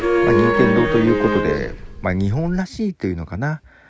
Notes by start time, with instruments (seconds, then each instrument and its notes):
0.00 cello A#3, viola F4, horn A#4, oboe C#5
0.28 cello G#3
0.54 cello G3, viola D#4
0.79 cello D#3
1.05 cello G#3, horn G#4, oboe C5